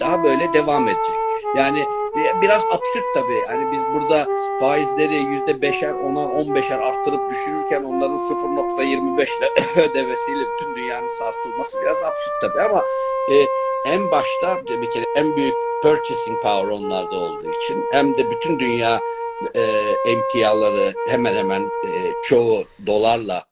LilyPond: \new Staff \with { instrumentName = "saxophone" } { \time 4/4 \tempo 4 = 86 e'4 a'4 gis'4 a'4 | b'4 a'4 g'2 | fis'4~ fis'16 g'2 f'8.~ | f'4~ f'16 ais'2~ ais'8.~ |
ais'8. c''8 d''4 c''4.~ c''16~ | c''4 ais'2. | gis'4 ais'2. | c''2 ais'2 | }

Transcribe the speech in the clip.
daha böyle devam edecek. Yani biraz absürt tabii. Yani biz burada faizleri yüzde beşer, onar, on beşer arttırıp düşürürken onların 0.25 ile ödemesiyle bütün dünyanın sarsılması biraz absürt tabii ama e, en başta bir kere en büyük purchasing power onlarda olduğu için hem de bütün dünya e, emtiaları hemen hemen e, çoğu dolarla